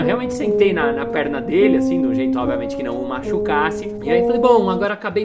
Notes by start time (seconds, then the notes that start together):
0.00 B3
0.40 G#3
0.79 A#3
1.60 C4
2.43 C#4
3.23 G#3
4.06 A#3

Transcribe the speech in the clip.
Eu realmente sentei na, na perna dele, assim, de um jeito, obviamente, que não o machucasse. E aí falei, bom, agora acabei.